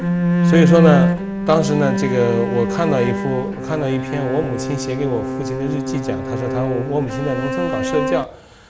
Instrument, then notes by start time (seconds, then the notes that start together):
cello
0.00 F3
1.16 G3
3.55 C3
7.08 C4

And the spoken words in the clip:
所以说呢，当时呢，这个我看到一幅，看到一篇我母亲写给我父亲的日记，讲他说他我母亲在农村搞社教，